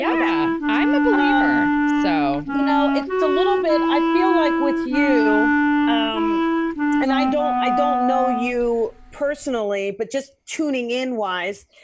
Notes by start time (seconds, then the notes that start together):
0.00 E4
0.59 D4
2.44 C#4
3.06 F#4
3.65 E4
4.89 D4
6.12 E4
6.75 D4
7.04 C4
7.34 B3